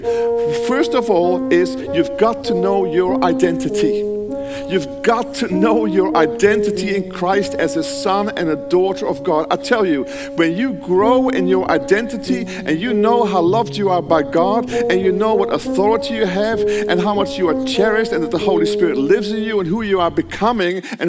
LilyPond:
\new Staff \with { instrumentName = "tuba" } { \time 4/4 \tempo 4 = 98 ais2 c'4 cis'4 | ais4 c'4 gis4 cis'4~ | cis'4 dis'4 ais8 gis8 fis4 | cis'1~ |
cis'2 c'4 cis'4 | fis4 gis4 cis4 cis'8 b8 | ais8 gis8 ais8 c'8 cis'4 gis4 | cis'8 c'8 ais4 gis2 | }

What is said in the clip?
First of all, is you've got to know your identity. You've got to know your identity in Christ as a son and a daughter of God. I tell you, when you grow in your identity and you know how loved you are by God and you know what authority you have and how much you are cherished and that the Holy Spirit lives in you and who you are becoming and